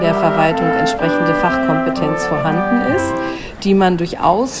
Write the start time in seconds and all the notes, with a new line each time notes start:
0.00 G3 G4 A#4 E5
0.48 A3 C4 A4 F5
0.97 B3 D4 G4 D5
1.45 C4 E5
1.94 F3 A4 D5
2.17 B3
2.32 A3
2.43 G3 B3 G4
2.89 C3 E4 C5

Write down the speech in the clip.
der Verwaltung entsprechende Fachkompetenz vorhanden ist, die man durch Aus-,